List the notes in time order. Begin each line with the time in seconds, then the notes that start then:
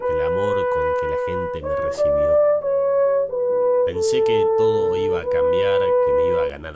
0.00 B4
1.62 C#5
1.97 D5
2.61 C#5
3.29 B4
3.92 A4
5.22 B4